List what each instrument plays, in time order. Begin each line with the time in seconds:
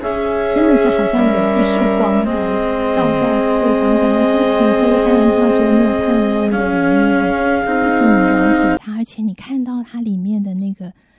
0.00 bassoon C#4, cello C#4, viola G#4, clarinet E5
1.14 bassoon G3, viola A#4
2.25 bassoon G#3, cello C4, viola G#4, clarinet D#5
6.51 cello C#4, bassoon C#4, clarinet F5
7.65 bassoon C4, cello D#4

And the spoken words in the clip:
真的是好像有一束光来照在对方，嗯、本来就是很灰暗，他觉得没有盼望的里面哈、哦。不仅你了解他，而且你看到他里面的那个。